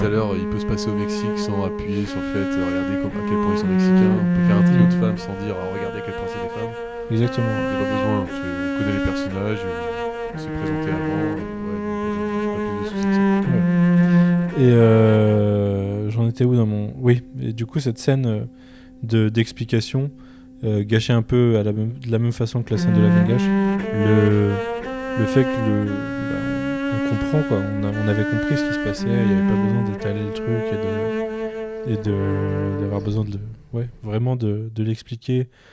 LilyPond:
\new Staff \with { instrumentName = "cello" } { \time 4/4 \tempo 4 = 58 gis2 cis'4 gis8 fis8 | f4 ais2 c'4 | cis'4 ais4 dis4 gis4~ | gis8 g8 f4 ais4 c'4~ |
c'1~ | c'2 f8 g8 a8 ais8 | c'4 cis'2 d'4 | g4 a2 d4 | }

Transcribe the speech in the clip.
tout à l'heure, il peut se passer au Mexique sans appuyer sur le fait, euh, regardez à quel point ils sont mexicains. On peut faire un trio Mm. de femmes sans dire, ah, regardez à quel point c'est des femmes. Exactement. Il n'y a pas besoin. On connaît les personnages, c'est présenté avant. euh, ouais, il n'y a pas, de- pas plus de soucis que ça. Et euh, j'en étais où dans mon... Oui, et du coup, cette scène euh, de d'explication euh, gâchait un peu à la même, de la même façon que la scène de l'avion gâche le, le fait que le, bah, on, comprend, quoi. On, a- on avait compris ce qui se passait, il n'y avait pas besoin d'étaler le truc et de et de d'avoir besoin de ouais, vraiment de, de l'expliquer.